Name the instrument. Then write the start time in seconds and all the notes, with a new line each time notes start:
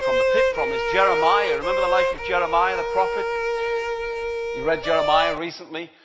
violin
0.00 C5
0.53 A#4
1.61 C5
2.17 A#4
4.83 D5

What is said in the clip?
from the pit from is Jeremiah. Remember the life of Jeremiah, the prophet? You read Jeremiah recently.